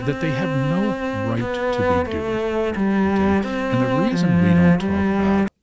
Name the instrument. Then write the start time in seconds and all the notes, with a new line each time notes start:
cello
0.00 C4
1.40 B3
2.05 A3
2.75 G3
3.43 C4
4.11 F3
4.79 G3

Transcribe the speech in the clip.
that they have no right to be doing okay and the reason we don't talk about